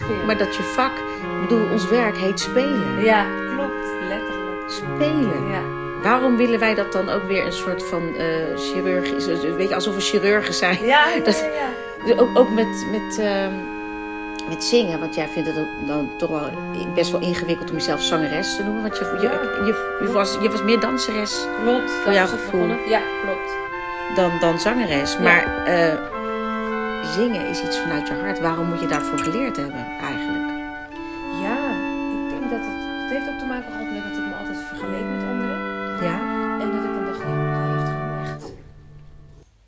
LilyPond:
<<
  \new Staff \with { instrumentName = "oboe" } { \time 4/4 \tempo 4 = 50 c''4 cis''4 dis''8 cis''8 c''4 | cis''2. f''4~ | f''2 ais''4 gis''4~ | gis''2~ gis''8. g''4 f''16~ |
f''8. e''4 f''4 g''4 a''16~ | a''8. g''8. f''16 e''8 fis''8 g''8. fis''16 e''16~ | e''8. fis''4 a''4~ a''16 g''4 | fis''4 e''2 d''4 | }
  \new Staff \with { instrumentName = "trumpet" } { \time 4/4 gis'2 ais'4 gis'4~ | gis'4 ais'4. c''8 cis''4~ | cis''2. c''4~ | c''2.~ c''8. d''16~ |
d''8. c''4 b'4 c''4~ c''16~ | c''8. d''4 c''4 b'4 a'16~ | a'1~ | a'4 b'4 a'8 g'8 fis'4 | }
  \new Staff \with { instrumentName = "clarinet" } { \time 4/4 dis'4 f'4 dis'2 | f'2 fis'4 gis'4~ | gis'4 ais'4 dis'2~ | dis'4.~ dis'16 f'4. e'8 g'16~ |
g'4.~ g'16 f'4 g'4 f'16~ | f'16 e'8 d'4 a'4 d'4 e'16~ | e'8. d'4 e'2~ e'16 | d'2 cis'4 a4 | }
  \new Staff \with { instrumentName = "double bass" } { \time 4/4 gis4 f4 g4 gis4 | cis4 ais8 gis8 fis4 cis'4~ | cis'8 c'8 ais8 gis8 g4 gis4~ | gis4.~ gis16 f4 c'4 b16~ |
b8. c'4 d'4 e'4 f'16~ | f'8. b4 a4 b4 cis'16~ | cis'8. d'4~ d'16 cis'2 | d'4 g4 a4 d4 | }
>>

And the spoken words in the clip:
Ja. Maar dat je vak, bedoel, ons werk heet spelen. ja, klopt. Letterlijk. Spelen. Ja. Waarom willen wij dat dan ook weer een soort van eh chirurgisch... Weet je, alsof we chirurgen zijn. Ja, ja, Dat- ja, ja. Dus Ook, ook met, met, ehm, met zingen. Want jij vindt het ook dan toch wel best wel ingewikkeld om jezelf zangeres te noemen. Want je, je, Ja, je, je, klopt. was, je was meer danseres Klopt. Voor jouw gevoel. begonnen. Ja, klopt. dan, dan zangeres. Ja. Maar eh, zingen is iets vanuit je hart. Waarom moet je daarvoor geleerd hebben eigenlijk? Ja, ik denk dat het... Het heeft ook te maken gehad met dat ik me altijd vergeleek met anderen. Ja? En dat ik dan dacht, ja, maar die heeft gewoon echt...